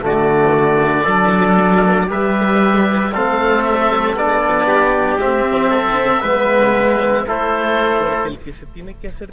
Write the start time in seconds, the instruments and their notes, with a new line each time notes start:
0.00 cello D3, trombone A3, trumpet F#4, oboe D5
1.03 cello F#3, trombone D4, trumpet A4
2.06 cello G3, trombone G4, trumpet B4, oboe E5
3.12 cello A3, trombone C4, trumpet A4, oboe F5
3.63 oboe E5
4.14 cello B3, trombone D4, oboe D5
4.66 trumpet G4
5.19 trombone C4, cello C4, oboe E5
5.70 trumpet A4
6.21 cello G#3, trombone B3, trumpet B4
7.26 cello A3, trombone E4, trumpet A4, oboe C5